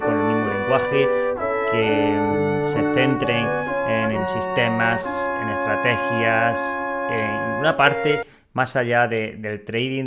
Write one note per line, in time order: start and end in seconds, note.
0.00 0.46 D4
0.00 0.91 F#4
0.00 0.45 A4
0.00 1.36 D5
0.46 1.38 B3
0.46 1.38 B4
0.91 1.36 G4
1.36 1.85 C#4
1.36 1.81 E4
1.36 3.20 A4
1.36 1.81 E5
1.81 2.72 D4
1.81 2.30 D4
1.81 3.19 F#5
2.30 2.73 D3
2.73 3.19 D4
2.73 3.65 F#4
3.20 3.43 C#4
3.20 3.65 D5
3.20 4.12 G#5
3.44 3.66 B3
3.65 4.12 C#4
3.65 4.11 F4
3.65 8.23 C#5
4.11 5.05 F#3
4.11 5.03 F#4
4.11 5.04 A#5
5.03 8.23 C#4
5.03 7.77 F4
5.03 7.78 G#5
7.78 8.23 A#4
7.78 8.23 F5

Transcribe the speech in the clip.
con el mismo lenguaje, que mm, se centren en, sistemas, en estrategias, en una parte más allá del trading,